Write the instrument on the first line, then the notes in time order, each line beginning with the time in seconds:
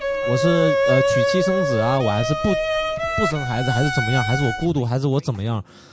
violin
0.00 C#5
1.99 D#5
2.99 E5
3.34 F#5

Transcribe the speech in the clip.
我是呃娶妻生子啊，我还是不不生孩子，还是怎么样，还是我孤独，还是我怎么样。